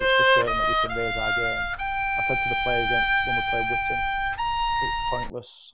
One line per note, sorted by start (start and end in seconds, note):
0.00 0.44 C5
0.46 0.88 D#5
0.88 1.77 F5
1.78 4.37 G5
4.37 5.26 A#5